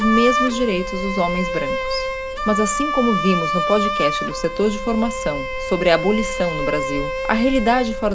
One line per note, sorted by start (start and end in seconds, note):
0.00 0.48 D5
0.50 2.37 C5
2.37 4.27 D5
4.29 8.10 C5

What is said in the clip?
mesmos direitos dos homens brancos. Mas assim como vimos no podcast do setor de formação sobre a abolição no Brasil, a realidade fora